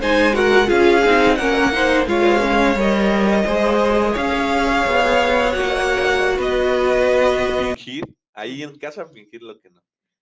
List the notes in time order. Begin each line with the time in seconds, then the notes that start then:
0.00 G#3 D#4 C5 G#5
0.33 F#4 A#4 F#5
0.65 C#4 F4 G#4 F5
1.04 C4 D#4
1.35 A#3 C#4 A#4 F#5
1.72 D#4 C5
2.06 G#3 F4 C#5 F5
2.39 C#4
2.75 G3 A#4 D#5
3.45 G#3 G#4 C5
4.11 C#4 C#5 F5
4.86 B3
5.51 A#3 F#4 F#5
6.36 B3 B4 D#5